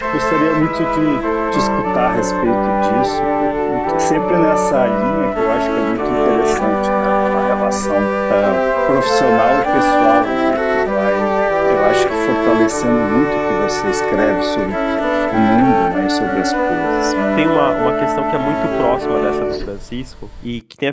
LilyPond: <<
  \new Staff \with { instrumentName = "flute" } { \time 4/4 \tempo 4 = 98 e''2 c''4 d''8 c''8 | b'4 a'4.~ a'16 d''4 e''16~ | e''4.~ e''16 d''2~ d''16~ | d''4.~ d''16 e''4 f''4 g''16~ |
g''8. e''4 d''2 cis''16~ | cis''8. d''2.~ d''16 | e''4 g''4 fis''2 | e''2. d''4 | }
  \new Staff \with { instrumentName = "flute" } { \time 4/4 c''4 b'4 a'2 | g'4.~ g'16 fis'8 g'8 a'4 b'16~ | b'8. a'8 e'8 fis'4 g'4~ g'16~ | g'8. b'4 c''2 d''16~ |
d''8. g'8 a'8 b'8 a'8 g'4 a'16~ | a'1~ | a'2. b'4~ | b'4 a'4. g'8 fis'4 | }
  \new Staff \with { instrumentName = "cello" } { \time 4/4 a'4 e'2 d'4~ | d'1~ | d'8. cis'4 a4 b4~ b16~ | b8. g'2 a'4 d'16~ |
d'8. e'8 fis'8 g'4. fis'8 e'16~ | e'8. fis'2.~ fis'16 | e'8 d'8 e'8 cis'8 d'2~ | d'2 cis'4 a4 | }
  \new Staff \with { instrumentName = "bassoon" } { \time 4/4 a4 gis4 a8 g8 fis4 | g4 d4~ d16 e8 fis4 g16~ | g8. a4 d4 g4~ g16~ | g4.~ g16 c'8 b8 a4 b16~ |
b8. c'4 g4 e4 a16~ | a8. d2~ d16 d'4 | cis'8 b8 cis'8 a8 d'8 cis'8 b8 a8 | g8 e8 a4 a,4 d4 | }
>>